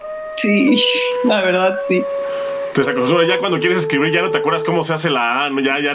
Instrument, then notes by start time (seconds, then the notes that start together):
horn
0.00 D#5
0.67 B4
1.36 C#5
2.77 B4
3.47 A4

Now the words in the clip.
Sí, la verdad sí. Te acostumbras. Ya cuando quieres escribir ya no te acuerdas cómo se hace la A, ya, ya